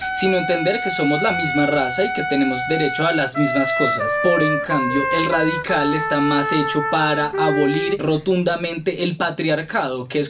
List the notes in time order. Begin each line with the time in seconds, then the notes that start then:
0.00 F#5
3.34 E5
3.98 D5
4.69 C5
5.30 B4
5.68 A4
7.33 G4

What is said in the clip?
sino entender que somos la misma raza y que tenemos derecho a las mismas cosas. Por en cambio, el radical está más hecho para abolir rotundamente el patriarcado, que es